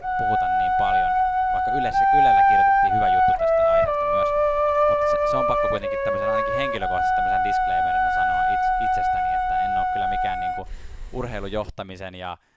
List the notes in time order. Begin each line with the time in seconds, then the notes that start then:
0.00 F#5
1.92 G5
2.88 F#5
3.38 E5
3.85 D5
5.81 C#5
6.78 F#5